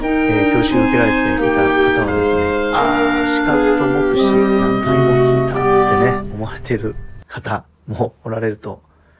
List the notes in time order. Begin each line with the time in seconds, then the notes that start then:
0.00 D#4 A#4 G5
0.34 D4
0.70 C4 C5 G#5
1.37 A#3 G4 G5
2.06 G#3 C5 F5
2.77 A#3 D4 A#4
3.49 B3 G#4
3.79 G4
4.14 G3 C4 D#5
4.82 C3 A3 F#4
5.52 G3 B3 G4 D5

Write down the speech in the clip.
えー教習受けられていた方はですね、あー、視覚と目視何回も聞いたってね、思われている方もおられると